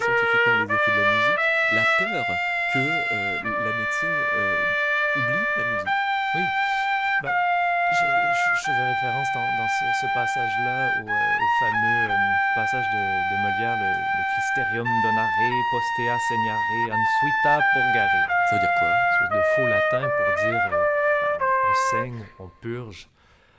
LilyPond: \new Staff \with { instrumentName = "trumpet" } { \time 4/4 \tempo 4 = 87 ais'4 d''4 e''4 f''4~ | f''4 d''2.~ | d''8 g''2 f''4.~ | f''8 g''2.~ g''8 |
gis''8 ais''8 gis''8 g''2~ g''8~ | g''4. a''4 ais''4.~ | ais''8 a''4 g''4 f''4. | dis''4 d''8 dis''16 f''16 d''4 c''4 | }